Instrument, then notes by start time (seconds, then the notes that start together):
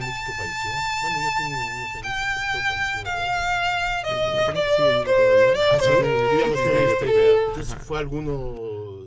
violin
0.00 A5
2.03 G5
3.05 F5
4.03 D#5
4.54 D5
5.06 C5
5.54 D5
5.79 C5
6.03 A#4
6.53 C5
7.06 A4